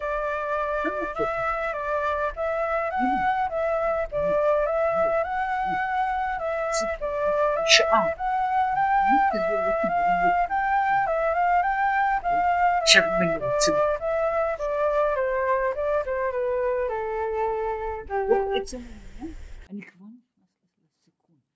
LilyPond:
\new Staff \with { instrumentName = "flute" } { \time 4/4 \tempo 4 = 103 d''2 e''4 d''4 | e''4 fis''4 e''4 d''4 | e''4 fis''2 e''4 | d''4 e''4 fis''4 g''4 |
e''4 f''4 g''4 e''8 f''8 | g''4 f''4 e''4 d''4 | e''4 d''4 c''4 d''8 c''8 | b'4 a'2 g'4 | }